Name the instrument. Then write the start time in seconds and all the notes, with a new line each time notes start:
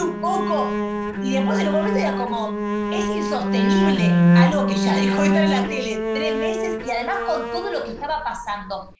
cello
0.00 G#3
1.14 G3
2.26 G#3
3.40 G3
3.97 F3
4.50 G3
5.66 A3
6.82 A#3